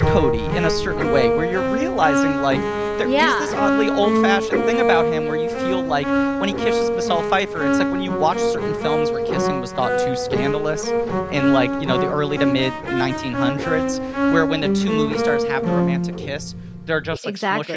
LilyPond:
\new Staff \with { instrumentName = "double bass" } { \time 4/4 \tempo 4 = 119 dis4 gis4 ais4 c'4 | cis'4 gis2 cis'4 | a4 ais2 c'4 | cis'4 ais4 gis4 cis'4 |
fis8 ais8 gis8 ais4 fis4 b8~ | b8 gis4 ais8 fis8 cis'4 fis8~ | fis8 cis'8 dis'8 f'8 dis'8 cis'8 c'4 | cis'4 g8 a8 ais4 f4 | }